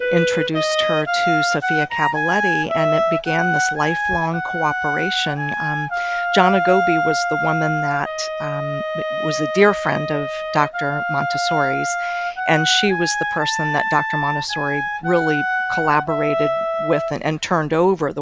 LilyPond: \new Staff \with { instrumentName = "clarinet" } { \time 4/4 \tempo 4 = 112 b'4 dis''4 f''4 fis''8 ais''8 | gis''4 e''4 fis''4 gis''4 | fis''2 gis''4 f''4~ | f''2. dis''4~ |
dis''1 | f''2. fis''4 | gis''4 a''2 gis''4 | fis''2 e''2 | }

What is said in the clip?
introduced her to Sofia Cavalletti, and it began this lifelong cooperation. Um, Jana Gobi was the woman that um, was a dear friend of Dr. Montessori's, and she was the person that Dr. Montessori really collaborated with and, and, turned over the